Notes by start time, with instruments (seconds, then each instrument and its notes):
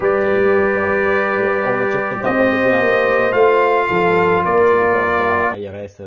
0.00 tuba G3, trombone G4, horn B4, trumpet D5
2.20 tuba C4, horn C5, trumpet D#5
2.80 tuba A#3
3.31 tuba A3, trombone F4, trumpet F5
3.87 tuba F3, horn A4
4.44 tuba A#3, horn A#4, trumpet D5